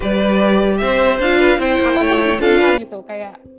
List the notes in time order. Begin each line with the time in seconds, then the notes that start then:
0.00 G3 G4 B4 D5
0.77 C4 C5 E5
1.19 D4 F4 F5
1.38 B4
1.58 C4 E4 C5 G5
1.79 A#3
1.99 A3 C#5
2.38 D4 F4 A4 F5
2.59 B4